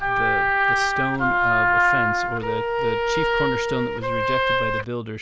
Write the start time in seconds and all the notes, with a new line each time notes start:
0.00 G4
1.18 F4
2.41 A#4
4.01 C5